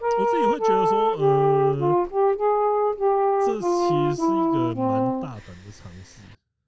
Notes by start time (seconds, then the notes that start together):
0.00 A#4
0.57 A4
1.16 G4
1.77 F4
2.10 G4
2.35 G#4
2.95 G4
3.58 F4
4.15 E4
4.73 C4